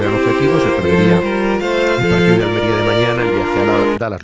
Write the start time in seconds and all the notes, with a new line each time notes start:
0.00 C4 E4 G4 C5
0.43 A#3
0.81 F3 F4 A4
1.22 G3 A#4
1.60 A3 C5 F5
2.00 F3 A4
2.39 A#3 A#4 D5
3.14 D4 F4 A#4
3.60 G#3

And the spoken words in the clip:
gran objetivo, se perdería el partido de Almería de mañana, el viaje a la- Dallas,